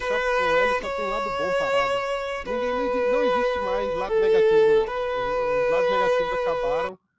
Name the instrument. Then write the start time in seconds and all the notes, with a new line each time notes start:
violin
0.00 B4
0.82 C#5
2.45 B4
4.08 A4
4.87 B4